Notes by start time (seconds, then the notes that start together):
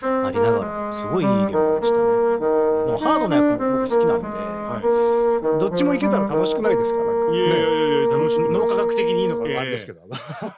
0.02 C4
0.34 A#3
0.59 G#3
1.20 G3
1.51 D#3
1.80 A#3
2.39 D#3
3.00 D#4
3.29 D4
3.58 C4
3.89 A#3
4.22 G#3
4.81 A#3
5.41 D#3
5.70 F3
5.99 G3
6.30 D#3
6.62 A#3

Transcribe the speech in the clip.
ありながらすごいいい現場でしたね。うん。でもハードな役も僕好きなんで、はいどっちもいけたら楽しくないですか？なんか。いやいやいねやいや楽しい脳科学的にいいのかあれですけど、